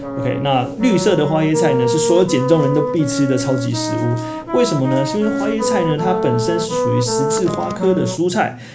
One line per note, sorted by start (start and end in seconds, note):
0.00 0.74 C#3
0.79 1.52 F#3
1.52 2.25 A#3
2.25 2.97 B3
2.97 3.71 C#4
3.71 4.45 D#4
4.46 4.82 E4
4.82 5.19 D#4
5.19 5.56 C#4
5.58 5.95 B3
5.97 6.68 A3
6.68 7.05 B3
7.05 7.42 A3
7.44 7.78 G#3
7.78 8.15 F#3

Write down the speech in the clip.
OK，那绿色的花椰菜呢，是所有减重人都必吃的超级食物。为什么呢？是因为花椰菜呢，它本身是属于十字花科的蔬菜。